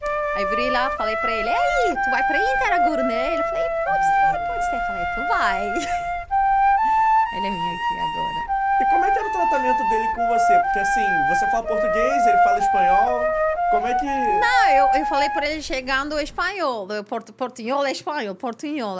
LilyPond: \new Staff \with { instrumentName = "flute" } { \time 4/4 \tempo 4 = 124 d''2 e''4 f''4 | g''4. f''8 e''2 | g''4 f''2.~ | f''4 g''4 a''4 ais''4~ |
ais''4. g''4. a''4~ | a''4 f''4 g''2 | dis''4 f''4 g''4 dis''4 | f''8 fis''8 gis''4 g''4 gis''4 | }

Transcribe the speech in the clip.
Aí virei lá, falei pra ele, e aí, tu vai pra Inter agora, né? Ele falei, pode ser, pode ser. Falei, tu vai. ele é minha aqui agora. E como é que era o tratamento dele com você? Porque, assim, você fala português, ele fala espanhol. Como é que... Ah, eu, eu falei pra ele chegando espanhol, eu, portu, portunhol é espanhol, portunhol.